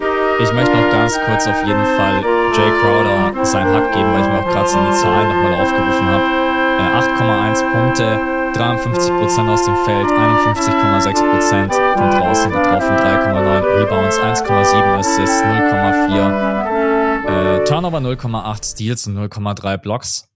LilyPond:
<<
  \new Staff \with { instrumentName = "flute" } { \time 4/4 \tempo 4 = 108 dis''4 f''4 g''4 a''4 | ais''2 g''2 | a''2 g''2~ | g''1 |
a''2 ais''4 a''4~ | a''4 g''4. f''8 e''4 | d''4 e''8 fis''8 g''4 a''8 g''8 | fis''4 e''2 d''4 | }
  \new Staff \with { instrumentName = "oboe" } { \time 4/4 ais'2. c''4 | d''2 c''2~ | c''1~ | c''1~ |
c''2 d''4 e''4 | a'4 d''8 b'8 c''8 d''8 g'4 | a'8 b'8 c''4 d''4 a'4~ | a'4 b'4 a'2 | }
  \new Staff \with { instrumentName = "clarinet" } { \time 4/4 g'4 f'4 dis'2 | f'2 e'8 d'8 e'4 | f'2 e'2~ | e'1 |
f'2. e'4 | f'4 g'8 f'8 e'8 d'8 e'4 | fis'8 g'8 a'4 g'4 e'4 | d'4. cis'16 b16 cis'4 fis'4 | }
  \new Staff \with { instrumentName = "bassoon" } { \time 4/4 dis'4 d'4 dis'4 c'4 | ais8 a8 ais8 g8 c'8 ais8 a8 g8 | f8 g8 a8 f8 c'2~ | c'1 |
f4 f'4 d'4 cis'4 | d'4 b8 g8 a8 b8 c'4~ | c'8 b8 a4 b4 cis'4 | d'4 g4 a4 d4 | }
>>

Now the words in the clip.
ich möchte noch ganz kurz auf jeden Fall Jay Crowder sein Hack geben, weil ich mir auch gerade seine Zahlen mhm. nochmal aufgerufen habe. Äh, 8,1 Punkte, 53 Prozent aus dem Feld, 51,6 Prozent von draußen getroffen, 3,9 Rebounds, 1,7 Assists, 0,4 äh, Turnover, 0,8 Steals und 0,3 Blocks.